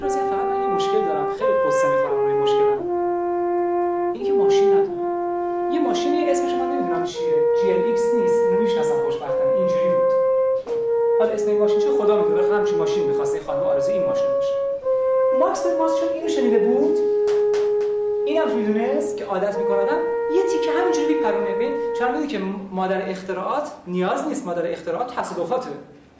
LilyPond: \new Staff \with { instrumentName = "horn" } { \time 4/4 \tempo 4 = 86 g'2 c''4 gis'4 | f'2 g'4 f'4~ | f'2~ f'16 ais'4.~ ais'16~ | ais'4~ ais'16 c''2 ais'8.~ |
ais'16 gis'2. cis''8.~ | cis''4~ cis''16 c''4 cis''4 gis'8.~ | gis'1 | ais'1 | }